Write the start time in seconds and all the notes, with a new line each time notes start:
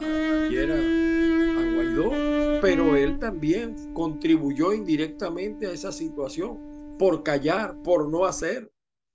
0.00 D#4
0.54 E4
2.10 D4
2.65 C#4
3.16 D4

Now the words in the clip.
ayer a, a Guaidó, pero él también contribuyó indirectamente a esa situación por callar, por no hacer.